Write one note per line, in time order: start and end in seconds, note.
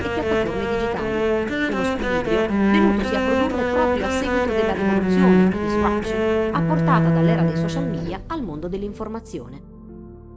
0.00 0.22 A#3
0.22 0.46 A3
0.46 0.96 A#3
0.97 1.47 A3
1.49 1.72 D4
1.72 1.97 C4
2.02 2.25 B3
2.25 2.49 A3
2.49 2.99 G3
3.03 3.50 C4
3.50 4.00 B3
4.01 4.24 C4
4.24 4.48 B3
4.48 4.73 A3
4.77 5.01 G3
5.01 5.52 F#3
5.52 6.02 G#3
6.03 6.53 A3
6.54 8.05 E3